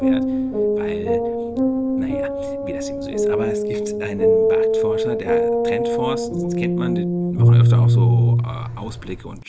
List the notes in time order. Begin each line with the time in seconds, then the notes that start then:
0.00 C4
0.52 G#3
1.05 A#3
1.56 C4
2.09 C#4
3.11 G#3
4.18 A3
5.25 A#3
6.31 F3
7.37 A#2